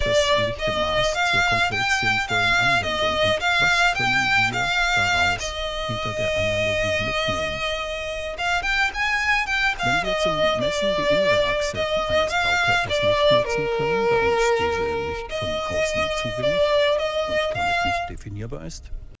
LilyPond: \new Staff \with { instrumentName = "violin" } { \time 4/4 \tempo 4 = 106 d''4 dis''4 f''4 g''4 | f''4 dis''4 f''4 g''4 | f''4. dis''2~ dis''8~ | dis''2~ dis''8. f''8 g''8 gis''16~ |
gis''8. g''8 f''8 dis''4 d''4~ d''16~ | d''8. dis''4 f''4 d''4 ais'16~ | ais'2. dis''4~ | dis''4 d''4 dis''4 f''4 | }